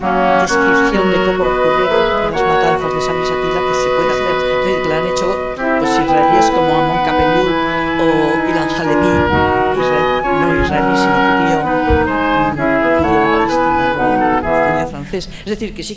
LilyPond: <<
  \new Staff \with { instrumentName = "flute" } { \time 4/4 \tempo 4 = 129 fis'4 cis''2 dis''4 | e''4 fis''4 dis''2~ | dis''1 | e''8 fis''8 g''4 fis''2 |
gis''1 | fis''4 gis''2 fis''4~ | fis''2 gis''4 e''4 | fis''8 gis''16 a''16 gis''4 fis''4 e''4 | }
  \new Staff \with { instrumentName = "oboe" } { \time 4/4 cis'4 fis'4 ais'4 b'4~ | b'4 cis''4 b'2~ | b'1 | g'8 a'8 b'2.~ |
b'2. ais'4~ | ais'4 dis''4 cis''8 gis'8 ais'4~ | ais'4 b'4 c''4 gis'4 | cis''4 b'4. a'8 gis'4 | }
  \new Staff \with { instrumentName = "clarinet" } { \time 4/4 ais4 cis'4 fis'2 | gis'4 fis'2.~ | fis'1 | e'2. dis'4 |
e'2. f'4 | fis'2 f'4 cis'4~ | cis'4 dis'2 e'4~ | e'2 dis'4 b4 | }
  \new Staff \with { instrumentName = "bassoon" } { \time 4/4 fis4 ais4 fis4 b4 | ais8 gis8 ais4 b2~ | b1 | c'4 b8 a8 b2 |
e2 dis'4 d'4 | dis'4 b4 cis'4 fis4~ | fis4 b8 ais8 gis4 cis'8 b8 | a4 b4 b,4 e4 | }
>>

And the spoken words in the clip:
descripción de cómo ocurrieron las matanzas de Sabri Satila que se puede hacer. es decir, que la han hecho pues, israelíes como Amon Kapeliud o Ilan Halevi, no israelí, sino judío, mm, judío de Palestina, luego mm. judío francés. Es decir, que sí